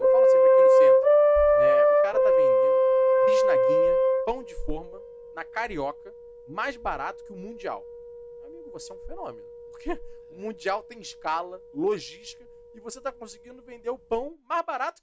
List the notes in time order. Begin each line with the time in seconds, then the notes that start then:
0.00 C5
1.02 D5
2.13 C5
4.31 A#4